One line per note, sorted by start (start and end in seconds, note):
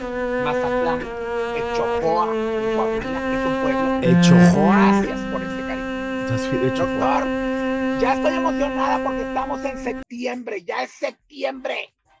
0.00 1.00 B3
1.01 2.01 A#3
2.01 3.01 A3
3.03 4.03 C4
4.04 4.53 F3
4.53 5.03 G3
5.05 10.03 C4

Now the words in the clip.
Mazatlán, Echojoa, en Coahuila, que es un pueblo. Echojoa. Gracias por este cariño. Doctor, ya estoy emocionada porque estamos en septiembre, ya es septiembre.